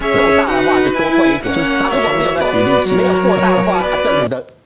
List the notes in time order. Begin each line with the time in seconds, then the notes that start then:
0.00 C#4 G#4 C#5 E5
0.45 D#4 F#4 B4 F#5
0.93 E4 G#5
1.41 A#3 C#4 C#5 F#5
1.90 F#4 E5
2.38 B3 B4 D5
2.84 F#3 A#4 C#5
3.77 B3 B4 D5
4.04 C#4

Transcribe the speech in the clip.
够大的话就多退一点。就是他如果没有够没有过大的话，政府的